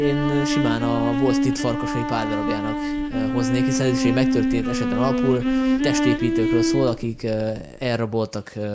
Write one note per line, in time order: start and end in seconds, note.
0.00 0.77 D4
0.79 1.56 C#4
1.57 3.10 D4
3.10 4.63 C4
4.63 5.40 B3
5.41 5.79 C4
5.79 6.18 D4
6.18 6.95 E4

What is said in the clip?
én simán a Wall Street farkasai párdarabjának hoznék, hiszen ez is egy megtörtént eseten alapul, testépítőkről szól, akik elraboltak